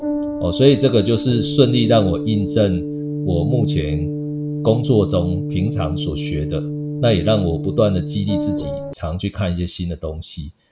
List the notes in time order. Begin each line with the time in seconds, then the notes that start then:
0.00 D4
1.29 D3
8.27 D4
8.60 C#4